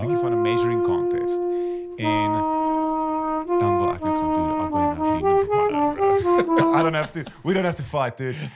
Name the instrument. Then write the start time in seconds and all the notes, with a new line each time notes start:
saxophone
0.00 F4
1.98 D#4
3.44 F4
3.98 D#4
4.69 D4
4.95 D#4
5.20 G4
5.46 G#4
5.70 D4
5.95 G4
6.20 F4
6.44 E4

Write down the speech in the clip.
bietjie van 'n measuring contest. En dan wil ek net gaan doen. I've got enough demons of my own, bro. I don't have to we don't have to fight, dude.